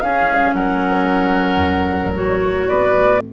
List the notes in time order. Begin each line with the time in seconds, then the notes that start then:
0.00 C#4 G#4 F5
0.53 F#3 A#4 F#5
2.14 F#4 C#5
2.68 B3 B4 D5